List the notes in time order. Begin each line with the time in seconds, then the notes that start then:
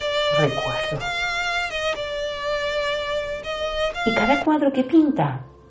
0.00 D5
0.46 D#5
1.00 F5
1.70 D#5
1.95 D5
3.43 D#5
3.94 F5